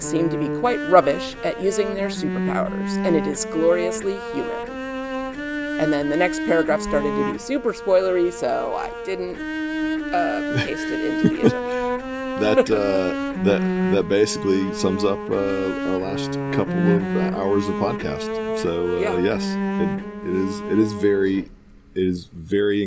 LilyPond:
\new Staff \with { instrumentName = "cello" } { \time 4/4 \tempo 4 = 90 d4 d'8 c'8 ais8 a8 g16 fis8. | g4 a4 ais4 c'4 | d'4 dis'4 gis4 ais4~ | ais2 dis'4 d'4 |
dis'4 b4 c'4 cis'4 | fis4 gis2 cis'4 | cis4 f8 fis8 gis4 a4 | ais4 g4 gis2 | }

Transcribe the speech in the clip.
seem to be quite rubbish at using their superpowers, and it is gloriously human. And then the next paragraph started to be super spoilery, so I didn't uh, paste it into the agenda. that uh, that that basically sums up uh, our last couple of hours of podcast. So uh, Yeah. yes, it it is it is very it is very